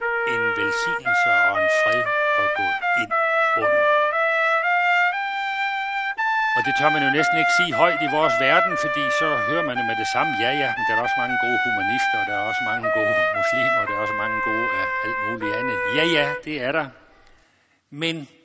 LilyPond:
\new Staff \with { instrumentName = "trumpet" } { \time 4/4 \tempo 4 = 117 ais'2 f''4 dis''4 | d''4 g''8 f''8 e''4 d''4 | e''4 f''4 g''2 | a''4 g''4 f''4 e''8 f''16 g''16 |
e''4 d''2 g''4~ | g''4 a''8 g''8 fis''4 g''4 | fis''4 dis''4 e''4 c''4~ | c''2 b'2 | }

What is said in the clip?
en velsignelse og en fred at gå ind under. Og det tør man jo næsten ikke sige højt i vores verden, fordi så hører man jo med det samme, ja ja, men der er også mange gode humanister, og der er også mange gode muslimer, og der er også mange gode af alt muligt andet. Ja ja, det er der. Men